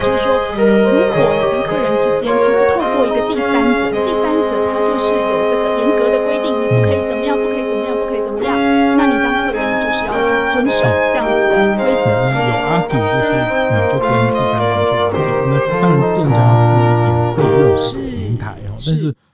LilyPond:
<<
  \new Staff \with { instrumentName = "violin" } { \time 4/4 \tempo 4 = 107 dis''1 | cis''4 dis''4 f''4 dis''4~ | dis''1~ | dis''2. f''4 |
g''4 gis''4 g''4 gis''4 | g''4 f''2 g''4~ | g''4 f''8 dis''8 d''4 c''4~ | c''4 ais'2 g'4 | }
  \new Staff \with { instrumentName = "horn" } { \time 4/4 c''4 ais'8 c''8 cis''4 c''4 | ais'4 gis'2.~ | gis'1~ | gis'1~ |
gis'2 ais'4 c''4 | g'4 c''4 ais'2 | c''2 ais'2 | a'4 f'2 dis'4 | }
  \new Staff \with { instrumentName = "trombone" } { \time 4/4 gis'4 ais'4 gis'8 g'8 gis'4 | f'8 fis'8 f'8 dis'8 cis'4 c'4~ | c'1~ | c'2. cis'4~ |
cis'4 dis'4 cis'4 dis'4~ | dis'2 d'4 dis'4~ | dis'4 f'2 g'4 | f'8 dis'8 d'2 ais4 | }
  \new Staff \with { instrumentName = "double bass" } { \time 4/4 gis4 g4 dis4 gis4 | ais4 c'4 cis'4 gis4~ | gis1~ | gis2. cis'4~ |
cis'4 c'4 ais4 gis4 | ais8 g8 gis4 ais4 dis'8 d'8 | c'8 ais8 a4 ais4 dis4 | f4 ais,2 dis4 | }
>>